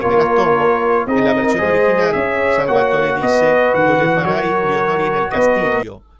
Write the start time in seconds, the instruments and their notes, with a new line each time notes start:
0.00 tuba A#3, trombone F4, horn A#4, trumpet C#5
1.06 tuba C4, trombone D#4, horn G#4, trumpet D#5
1.35 horn A#4
1.58 tuba G#3, trombone G#4, horn C5
2.12 tuba C#4, horn C#5, trumpet E5
2.67 tuba A#3, trombone F#4, trumpet F#5
3.18 tuba B3, horn B4, trumpet D#5
3.74 tuba D#3, trumpet F#5
3.99 tuba E3
4.24 tuba F#3, horn A#4, trumpet C#5
5.31 tuba B3, horn B4, trumpet D#5
5.59 horn A#4